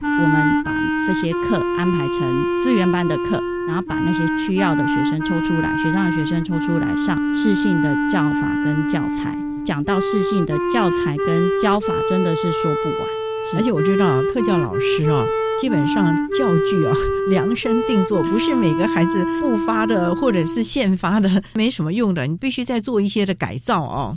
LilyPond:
\new Staff \with { instrumentName = "clarinet" } { \time 4/4 \tempo 4 = 93 d'4 dis'4 f'2~ | f'2 dis'4 d'4 | dis'2 d'2~ | d'2.~ d'16 g'8.~ |
g'16 f'4 g'4 a'4.~ a'16~ | a'4~ a'16 g'4 f'8 g'8 a'8.~ | a'16 d'4 g'2 a'8. | e'1 | }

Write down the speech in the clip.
我们把这些课安排成资源班的课，然后把那些需要的学生抽出来，学上的学生抽出来上适性的教法跟教材。讲到适性的教材跟教法，真的是说不完。而且我知道特教老师啊。基本上教具啊 量身定做，不是每个孩子不发的或者是现发的没什么用的，你必须再做一些的改造哦。